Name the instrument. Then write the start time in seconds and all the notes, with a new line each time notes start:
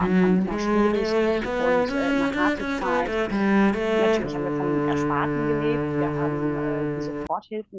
cello
0.00 F#3
0.50 G#3
0.95 A3
1.44 B3
1.88 C#4
2.33 D4
2.60 C#4
2.81 B3
3.06 A3
3.30 G3
3.74 A3
4.22 D3